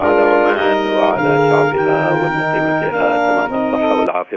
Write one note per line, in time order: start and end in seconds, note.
0.00 0.57 G#3
0.00 0.57 D4
0.00 0.57 F4
0.00 0.55 A#4
0.55 1.15 G3
0.55 1.16 D#4
0.55 3.78 A#4
0.55 1.13 D#5
1.16 1.74 D3
1.16 1.71 G#4
1.16 1.74 F5
1.71 2.88 D#3
1.71 2.00 G4
1.71 2.90 G5
2.04 2.32 F4
2.32 2.90 D#4
2.88 3.47 A#3
2.88 3.50 D4
2.88 3.49 F5
3.49 4.07 C4
3.49 4.07 D#4
3.49 4.07 D#5
3.79 4.07 A4